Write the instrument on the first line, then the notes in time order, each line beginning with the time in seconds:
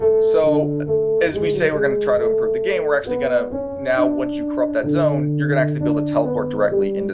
tuba
0.00 A3
0.43 D3
0.86 A3
1.34 G#3
1.54 F#3
1.73 G#3
2.16 A3
3.07 B3
3.51 C#4
3.95 D4
4.83 D3
5.80 D4
6.23 B3
6.70 G3